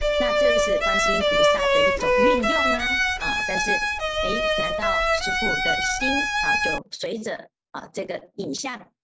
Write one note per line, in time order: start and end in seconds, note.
0.01 0.80 D5
0.80 1.20 E5
1.21 1.57 D5
1.57 1.97 C#5
2.00 2.40 B4
2.42 2.78 E5
2.78 3.18 F#5
3.20 3.99 G#5
3.99 4.79 D#5
4.81 5.20 E5
5.20 6.00 F#5
6.00 6.78 G#5